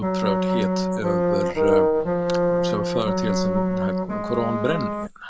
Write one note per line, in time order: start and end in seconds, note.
0.00 1.01 F#3
1.01 1.52 F3
1.54 2.04 D#3
2.04 3.04 F3
3.04 4.06 F#3
4.08 5.07 G#3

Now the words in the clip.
upprördhet över eh, företeelsen, den här koranbränningen.